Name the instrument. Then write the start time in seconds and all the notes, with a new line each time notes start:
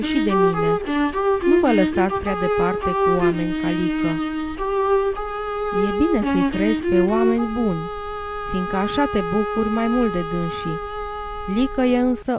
viola
0.02 D#4
0.29 G4
0.53 G#4
0.86 D4
1.13 G4
1.41 F4
1.65 D#4
1.93 F4
2.09 G4
2.25 G#4
2.81 G4
3.19 F4
3.32 D#4
4.58 G4
5.15 G#4
6.22 C#4
6.53 D#4
6.83 F4
7.08 F#4
7.37 G#4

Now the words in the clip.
și de mine. Nu vă lăsați prea departe cu oameni ca Lică. E bine să-i crezi pe oameni buni, fiindcă așa te bucuri mai mult de dânsii. Lică e însă